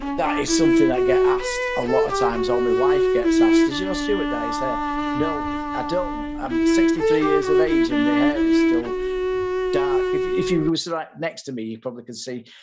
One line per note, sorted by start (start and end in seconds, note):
0.00 0.22 C#4
0.23 0.47 D4
0.48 0.93 E4
0.93 1.39 F#4
1.39 1.86 B4
1.87 2.09 A4
2.09 2.32 G4
2.34 3.23 F#4
3.23 3.70 E4
3.70 6.49 D4
6.50 6.96 E4
6.99 7.21 A4
7.21 7.43 G4
7.43 7.66 F#4
7.67 7.89 E4
7.89 8.34 D4
8.34 8.81 E4
8.85 10.69 F#4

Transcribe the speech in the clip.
that is something that get asked a lot of times. Or my wife gets asked, "Does your Stuart dye his hair?" No, I don't. I'm 63 years of age, and my hair is still dark. If if you was right next to me, you probably could see